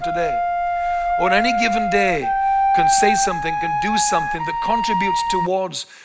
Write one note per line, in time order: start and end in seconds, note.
0.00 2.18 F5
2.21 3.27 G5
3.27 4.36 G#5
4.37 5.46 A#5